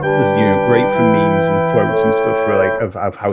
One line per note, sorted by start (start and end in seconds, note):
0.00 0.93 G3
0.00 0.93 D4
0.00 1.87 B4
0.00 2.82 G5
0.93 1.87 E3
0.93 2.80 E4
1.87 2.82 A3
1.87 2.80 C#5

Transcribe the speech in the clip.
is you know great for memes and quotes and stuff for like of, of how